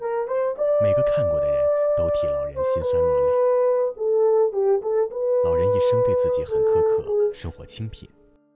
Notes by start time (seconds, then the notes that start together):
0.00 A#4
0.27 C5
0.57 D5
2.55 C5
2.81 B4
3.96 A4
4.52 G4
4.81 A4
5.10 B4
6.48 A4
7.04 G#4